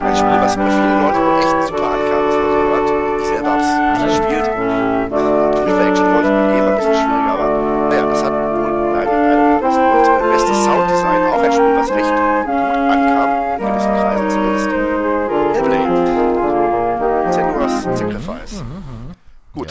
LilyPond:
<<
  \new Staff \with { instrumentName = "flute" } { \time 4/4 \tempo 4 = 106 g'4 b'4 cis''4 d''4~ | d''2 fis''4 e''4~ | e''4 d''2 e''4~ | e''8 d''2.~ d''8 |
f''4 g''4 a''2 | f''8 g''8 gis''4 f''2 | dis''4 cis''4 c''4 ais'4 | gis'2 g'4 f'8 g'16 gis'16 | }
  \new Staff \with { instrumentName = "flute" } { \time 4/4 d'4 g'2 a'4~ | a'1~ | a'8 g'8 fis'4 a'4 b'4 | a'4 fis'2 f'4 |
a'4 c''4. ais'8 c''4 | ais'4 c''4 gis'2 | ais'2~ ais'8 gis'4 g'8 | f'2 dis'2 | }
  \new Staff \with { instrumentName = "clarinet" } { \time 4/4 b4 d'4 e'4 fis'4~ | fis'2 d'4. b8 | cis'4 a4 d'2 | cis'4 a2. |
d'4 e'4 f'4. dis'8 | cis'4 dis'4 cis'2 | ais4 dis'2 f'8 c'8~ | c'4 ais2 c'8 gis8 | }
  \new Staff \with { instrumentName = "bassoon" } { \time 4/4 g,4 g4 e4 d4~ | d2. a4 | a,4 d4 fis4 g4 | a4 d2. |
d'4 c'8 ais8 a8 g8 f4 | ais4 gis4 cis'2 | g2 gis4 d8 e8 | f8 dis8 d8 ais,8 dis8 f8 gis8 f8 | }
>>